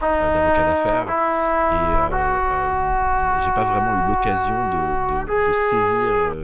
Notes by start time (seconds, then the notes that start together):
0.01 D#4
1.07 E4
2.11 F#4
5.27 G#4